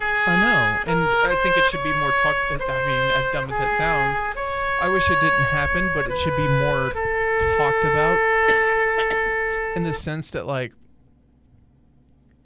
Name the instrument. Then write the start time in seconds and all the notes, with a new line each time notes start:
oboe
0.00 G#4
0.86 A#4
1.29 C5
1.71 C#5
2.59 C5
3.50 G#4
4.35 C#5
6.09 B4
6.94 A4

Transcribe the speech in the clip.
I know, and I think it should be more talked. I mean, as dumb as that sounds, I wish it didn't happen, but it should be more talked about in the sense that, like,